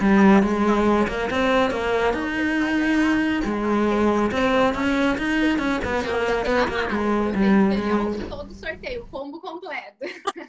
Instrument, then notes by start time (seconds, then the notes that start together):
cello
0.00 G3
0.42 G#3
1.07 A#3
1.30 C4
1.70 A#3
2.13 D#4
3.44 G#3
4.31 C4
4.74 C#4
5.18 D#4
5.58 C#4
5.84 B3
6.04 A#3
6.45 B3
6.67 A#3
6.90 G#3
7.35 G3
7.75 G#3